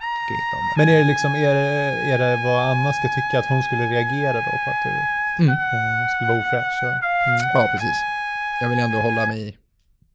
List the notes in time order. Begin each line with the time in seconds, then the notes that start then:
0.00 A#5
0.77 G#5
5.47 F#5
7.02 F5
7.40 F#5
7.79 G#5